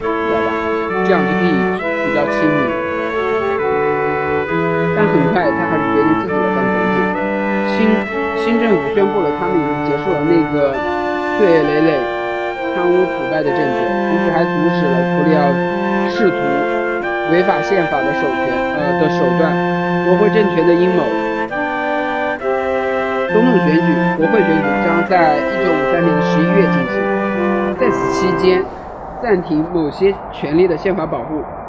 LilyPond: <<
  \new Staff \with { instrumentName = "trumpet" } { \time 4/4 \tempo 4 = 67 cis''4 d''4 e''8 d''8 cis''4 | b'2 a'4 d''4 | e''2 fis''2 | a''4 g''2 a''4~ |
a''2 f''4 g''4~ | g''4 a''2. | g''4 e''4 a''4 g''8 f''8 | e''4 d''2 c''4 | }
  \new Staff \with { instrumentName = "clarinet" } { \time 4/4 a'2 b'4. a'8~ | a'4 gis'4 e'4 a'4 | b'4 a'2. | d''2 c''2~ |
c''2. d''4 | c''1 | d''4 c''2 b'4 | c''2 b'4 g'4 | }
  \new Staff \with { instrumentName = "saxophone" } { \time 4/4 e'4 fis'4 e'4. fis'16 g'16 | fis'4 e'8 d'8 cis'4 d'4~ | d'4 cis'4 d'2 | f'2 e'4 f'4~ |
f'1 | e'4 f'2~ f'8 e'8 | d'4 g'4 f'8 e'8 d'4 | e'8 g'8 a'8 d'8 g'8 f'8 e'4 | }
  \new Staff \with { instrumentName = "cello" } { \time 4/4 a4 fis4 gis4 a4 | d4 e4 a,4 fis4 | g4 a4 d2 | d'4 ais2 a8 g8 |
f4. g8 a4 ais4 | c'4 f2 a4 | b4 c'4 f4 g4 | c'4 f4 g4 c4 | }
>>